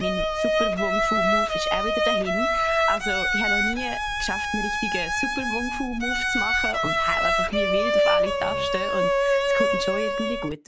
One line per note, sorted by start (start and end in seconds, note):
0.00 0.75 D#5
0.77 1.48 E5
1.48 2.23 D#5
2.25 3.00 E5
3.00 3.75 F#5
3.76 6.00 G#5
6.00 6.73 F#5
6.73 7.48 E5
7.52 8.25 D5
8.25 10.50 C#5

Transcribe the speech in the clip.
mein super Wung Fu Move ist auch wieder dahin. Also ich habe noch nie geschafft, einen richtigen super Wung Fu Move zu machen und hau einfach wie wild auf alle Tasten und es kommt schon irgendwie gut.